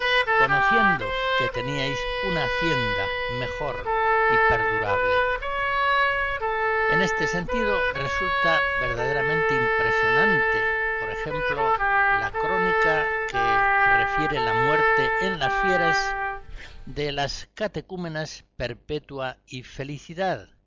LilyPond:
\new Staff \with { instrumentName = "oboe" } { \time 4/4 \tempo 4 = 117 b'8 a'8 g'4 c''4 b'4~ | b'2.~ b'8 a'8~ | a'4. b'4 cis''4.~ | cis''8 a'2 b'4 cis''8~ |
cis''4. a'2~ a'8~ | a'2 b'8 a'8 g'4 | a'2 g'2 | a'2 g'2 | }